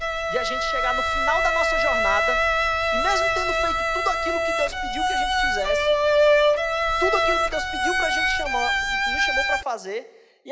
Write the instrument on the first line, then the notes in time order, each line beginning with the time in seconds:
violin
0.00 E5
4.72 F#5
5.64 D5
6.56 E5
7.51 F#5
8.45 G5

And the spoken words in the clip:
de a gente chegar no final da nossa jornada e, mesmo tendo feito tudo aquilo que Deus pediu que a gente fizesse, tudo aquilo que Deus pediu para a gente chamar, que nos chamou para fazer, e